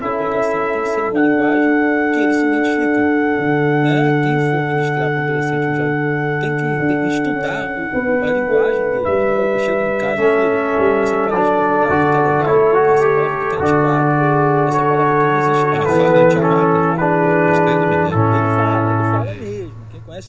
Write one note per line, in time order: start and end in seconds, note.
0.00 1.12 C#4
0.00 1.12 E4
0.00 7.92 A4
0.00 1.14 E5
1.12 3.38 D4
1.12 10.17 D4
1.12 9.04 F#5
3.38 6.78 D3
6.79 7.33 D4
7.33 7.89 C#4
7.92 8.47 B3
7.92 10.17 B4
8.47 9.04 A3
9.04 10.17 G3
9.04 11.30 E5
10.17 10.73 A3
10.17 11.30 C#4
10.17 14.13 A4
10.78 11.32 G3
11.30 11.88 F#3
11.30 11.89 D4
11.30 12.43 D5
11.89 12.45 D3
11.89 12.46 F#4
12.45 13.58 A3
12.45 12.74 E4
12.45 13.59 C#5
12.74 13.01 F#4
13.01 13.57 G4
13.59 15.85 D3
13.59 15.85 F#4
13.59 14.72 D5
14.17 14.70 G#4
14.70 16.96 A4
14.70 15.84 C#5
15.84 18.13 E3
15.84 16.39 B3
15.84 16.41 B4
16.39 16.96 C#4
16.39 16.97 A4
16.97 18.13 D4
16.97 18.10 G#4
16.97 18.10 B4
18.10 19.26 A2
18.10 19.27 C#4
18.10 19.25 E4
18.10 19.23 A4